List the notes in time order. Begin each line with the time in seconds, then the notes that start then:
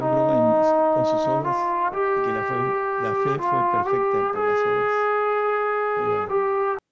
0.00 D#4
1.43 F4
1.92 G4
3.37 F4
3.85 G4
4.34 G#4
6.29 G4